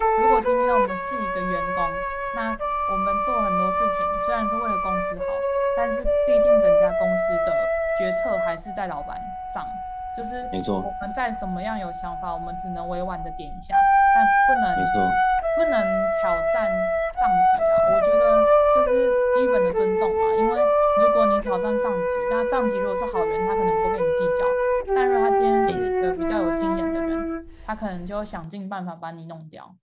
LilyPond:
\new Staff \with { instrumentName = "flute" } { \time 4/4 \tempo 4 = 70 a'8 b'8 cis''2 d''4~ | d''2 cis''4 d''4 | e''2 fis''2~ | fis''1 |
g''4 fis''4 e''2 | fis''8 e''8 d''4 b'4 a'4 | d''4 b'2 a'4 | b'4 g'4 fis'8 e'4. | }